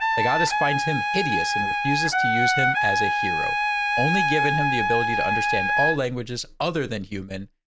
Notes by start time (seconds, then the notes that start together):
0.00 A5
0.49 G#5
2.11 F#5
2.74 G#5